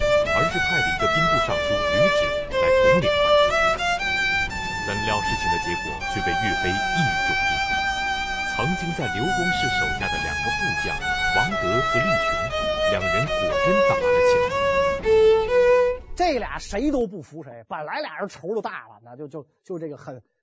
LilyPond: \new Staff \with { instrumentName = "violin" } { \time 4/4 \tempo 4 = 120 d''8 e''8 fis''4 e''4 d''4~ | d''4 c''4 d''4 e''8 f''8 | g''4 a''2. | g''1~ |
g''2 fis''2 | gis''2 fis''4 e''4~ | e''4 dis''4 e''8 dis''8 cis''4 | b'4 cis''4 a'4 b'4 | }